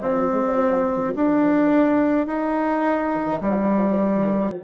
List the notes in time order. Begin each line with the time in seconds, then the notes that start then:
0.00 C4
1.15 D4
2.26 D#4
3.41 G3